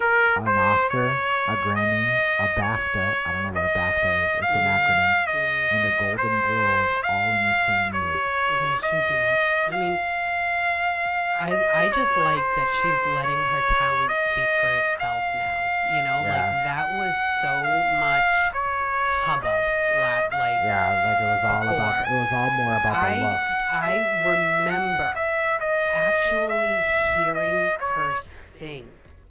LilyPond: \new Staff \with { instrumentName = "trumpet" } { \time 4/4 \tempo 4 = 68 ais'8 c''8 cis''4 dis''4 cis''4 | dis''4 f''4 dis''4 c''4 | f''4 cis''4 dis''4 f''4~ | f''4 dis''8 cis''8 c''4 cis''4 |
dis''4 f''2 fis''4 | f''4 cis''4 dis''4 f''4~ | f''8 fis''8 gis''4 fis''4 e''4 | fis''8 e''8 dis''4 e''4 dis''8 cis''8 | }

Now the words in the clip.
an Oscar, a Grammy, a BAFTA. I don't know what a BAFTA is. It's an Mm, acronym, mm. and a Golden Globe all in the same year. Yeah, she's nuts. I mean, I I just like that she's letting her talent speak for itself now. You know, Yeah. like that was so much hubbub. La- like Yeah, like it was all about. It was all more about I the look. I remember actually hearing her sing,